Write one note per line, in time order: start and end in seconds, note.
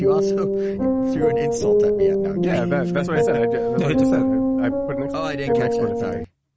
0.00 0.78 G3
0.79 1.18 C4
1.20 1.59 A#3
1.60 1.97 G#3
1.97 2.35 G3
2.35 3.13 F3
3.13 3.91 A#3
3.93 4.69 C4
4.69 5.47 C#4
5.47 6.24 A#3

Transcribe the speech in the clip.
You also threw an insult at me. Yeah, no, I'm Yeah, that, that's what I said. I that's Yeah, what I just just said. I, I put an ex- Oh, I didn't catch that. expletive in there. Sorry.